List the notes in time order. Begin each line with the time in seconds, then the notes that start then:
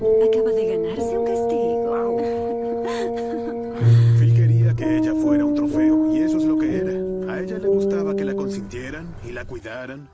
0.00 A3
0.96 A#3
3.80 A#2
4.81 D#4
5.23 D4
5.73 D#4
6.70 F#3
7.62 G3